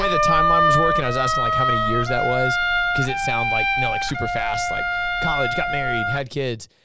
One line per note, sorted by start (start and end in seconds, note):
0.00 1.03 D5
1.03 2.05 D#5
2.05 3.08 F5
3.08 4.11 G5
4.13 6.20 F5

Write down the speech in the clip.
way the timeline was working. I was asking like how many years that was because it sounded like you know like super fast, like college, got married, had kids,